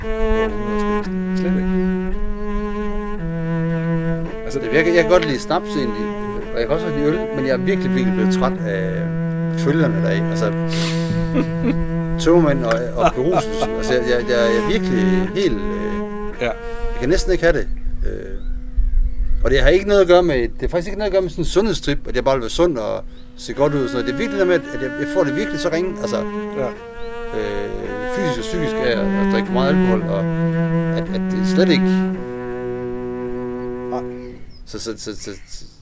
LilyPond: \new Staff \with { instrumentName = "cello" } { \time 4/4 \tempo 4 = 56 a8 gis8 fis4 gis4 e4 | a4 gis4 a4 fis4 | e1~ | e16 a4 gis8 fis8 gis4 ais8.~ |
ais16 b2.~ b8.~ | b2 cis'4 d'4 | gis4 ais4 b8 a8 g8 fis8 | e4 fis4 b,2 | }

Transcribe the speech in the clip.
var unge og spændstige. Slet ikke. Altså, Det, jeg, kan, jeg kan godt lide snaps egentlig, øh, og jeg kan også lide øl, men jeg er virkelig, virkelig blevet træt af følgerne deraf. Altså, tømmermænd og, og beruselsen. Altså, jeg, jeg, jeg er virkelig helt... Øh, ja. jeg kan næsten ikke have det. Øh, og det har ikke noget at gøre med, det er faktisk ikke noget at gøre med sådan en sundhedstrip, at jeg bare vil være sund og se godt ud og sådan noget. Det er virkelig det med, at jeg, jeg får det virkelig så ringe, altså ja. Øh, fysisk og psykisk af at, at drikke for meget alkohol, og at, at det slet ikke... Nej. Så, så, så, så, så